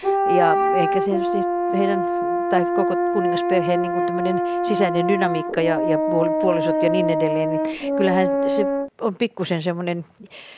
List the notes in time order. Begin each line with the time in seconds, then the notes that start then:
0.03 G4
1.11 F4
5.56 D#4
7.80 C#4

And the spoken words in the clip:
Ja ehkä tietysti heidän tai koko kuningasperheen niin kuin sisäinen dynamiikka ja, ja puolisot ja niin edelleen, niin kyllähän se on pikkusen semmoinen,